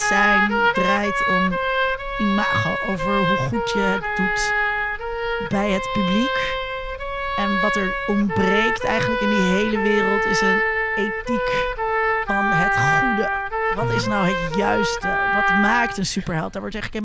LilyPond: \new Staff \with { instrumentName = "oboe" } { \time 4/4 \tempo 4 = 120 gis'4 ais'8 c''8 cis''4 c''4 | cis''2 c''4 ais'4 | gis'2 ais'4 c''4~ | c''2 cis''2~ |
cis''8 a'4 b'2 a'8~ | a'2~ a'8 b'4 a'8~ | a'8 g'2~ g'8 a'8 ais'8 | c''4 ais'4 g'2 | }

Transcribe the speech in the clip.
zijn draait om imago, over hoe goed je het doet bij het publiek. En wat er ontbreekt eigenlijk in die hele wereld is een ethiek van het goede. Wat Mhm. is nou het juiste? Wat maakt een superheld? Daar wordt eigenlijk